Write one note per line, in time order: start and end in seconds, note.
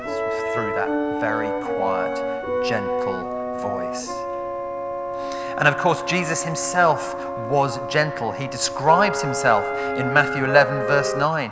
0.00 0.84 C#4
0.00 1.23 A4
0.00 0.80 E5
0.06 0.85 E4
0.84 1.63 D4
0.84 1.62 D4
0.84 3.24 F#5
1.24 1.63 B4
1.62 2.43 A#3
1.62 2.42 C#4
1.62 2.43 C#5
2.42 4.05 B3
2.42 4.02 F#4
2.42 3.22 B4
3.22 4.02 D#5
3.22 8.84 G#5
4.04 10.43 C#4
4.04 8.84 F4
4.04 10.44 C#5
8.84 10.84 G#4
8.84 10.45 F5
10.43 11.23 G#3
10.43 11.24 C5
10.43 11.26 D#5
10.84 11.24 G4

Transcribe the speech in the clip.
through that very quiet, gentle voice. And of course, Jesus himself was gentle. He describes himself in Matthew 11, verse 9.